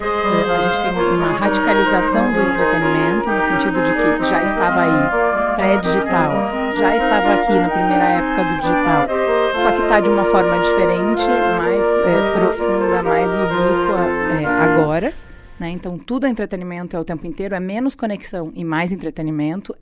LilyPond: <<
  \new Staff \with { instrumentName = "flute" } { \time 4/4 \tempo 4 = 129 dis''4 f''4 cis''2 | c''4 cis''8 c''8 ais'2 | c''8 d''8 dis''2 d''4 | dis''2~ dis''8 f''4.~ |
f''8 g''4 gis''4 g''8 f''8 dis''8~ | dis''8 f''8 dis''8 d''2 dis''8 | f''4 d''4 dis''4 d''8 c''8 | f''8 dis''8 c''2 ais'4 | }
  \new Staff \with { instrumentName = "oboe" } { \time 4/4 c''2~ c''8 ais'16 gis'16 ais'4~ | ais'8 gis'2~ gis'8 g'4 | gis'4 g'4 f'2 | ais'8 g'8 gis'8 ais'2~ ais'8~ |
ais'4. c''4 d''4 c''8~ | c''4. ais'2~ ais'8 | c''4 ais'2~ ais'8 a'8 | ais'2 a'4 f'4 | }
  \new Staff \with { instrumentName = "clarinet" } { \time 4/4 gis'2 f'4 dis'4~ | dis'4 cis'8 dis'8 f'4 dis'4~ | dis'2 c'4 ais4~ | ais8 c'16 cis'16 c'8 ais8 c'8 d'8 dis'8 f'8 |
d'8 dis'2 d'4 g'8~ | g'8 f'2.~ f'8~ | f'2 g'4 f'4 | g'4 f'4. dis'8 d'4 | }
  \new Staff \with { instrumentName = "bassoon" } { \time 4/4 gis8 g8 f8 gis8 ais8 gis8 g8 dis8 | gis8 g8 f8 dis8 cis4 dis8 cis'8 | c'8 ais8 c'8 g16 ais16 gis8 f8 ais8 gis8 | g8 dis8 f8 g8 gis8 ais8 c'8 d'8 |
ais8 dis'8 d'8 c'4 b4 c'8 | ais8 a4 ais2~ ais8 | a4 ais4 g8 a8 ais4 | dis4 f4 f,4 ais,4 | }
>>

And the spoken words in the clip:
uh, a gente tem uma radicalização do entretenimento, no sentido de que já estava aí pré-digital, já estava aqui na primeira época do digital, só que está de uma forma diferente, mais é, profunda, mais ubíqua é, agora. Né? Então, tudo é entretenimento é o tempo inteiro, é menos conexão e mais entretenimento.